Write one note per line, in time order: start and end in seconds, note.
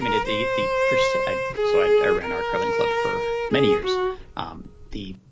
0.00 0.25 A#4
0.25 1.54 C5
1.56 2.21 G#4
2.21 3.50 A#4
3.50 3.82 G#4
3.83 4.15 F#4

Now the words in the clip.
I mean, the the percent. So I, I ran our curling club for many years. Um, the